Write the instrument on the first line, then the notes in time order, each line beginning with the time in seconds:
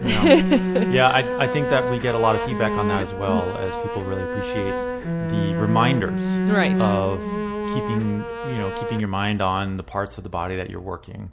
cello
0.00 F#3
1.00 B3
2.01 A#3
2.49 G#3
3.02 A#3
4.00 B3
5.03 E3
6.02 F#3
7.02 G#3
8.01 A#3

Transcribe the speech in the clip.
Yeah, yeah I, I think that we get a lot of feedback on that as well, as people really appreciate the reminders Right. of keeping you know keeping your mind on the parts of the body that you're working,